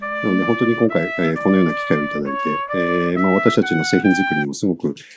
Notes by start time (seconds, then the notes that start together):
0.01 D5
0.89 E5
1.35 D5
2.24 C#5
2.68 D5
3.15 E5
3.61 F#5
4.03 G5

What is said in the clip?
なので本当に今回、えーこのような機会をいただいて、えーまあ、私たちの製品作りにもすごく